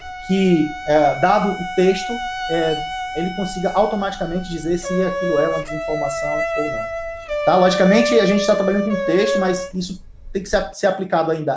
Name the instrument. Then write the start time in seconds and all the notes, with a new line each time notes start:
violin
0.00 F#5
4.84 C#5
5.66 E5
7.28 D5
8.89 C#5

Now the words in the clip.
que, é, dado o texto, é, ele consiga automaticamente dizer se aquilo é uma desinformação ou não. Tá? Logicamente, a gente está trabalhando com texto, mas isso tem que ser, ser aplicado ainda